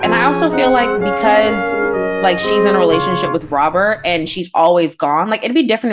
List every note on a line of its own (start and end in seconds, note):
0.00 0.51 F3
0.00 0.25 C4
0.00 1.47 G#4
0.00 0.48 G#5
0.27 0.49 C#4
0.49 0.75 C4
0.49 0.73 D#4
0.49 0.99 F#5
0.75 0.99 G#3
0.75 0.99 C4
0.99 1.21 C#4
0.99 2.41 C#4
0.99 1.93 F5
1.21 1.45 C4
1.46 1.70 A#3
1.46 2.43 A#4
1.71 1.92 G#3
1.92 2.40 F#3
1.92 2.89 D#5
2.41 2.90 G#3
2.41 2.89 C4
2.41 3.39 G#4
2.89 3.38 C#3
2.89 3.39 F4
2.89 3.37 C#5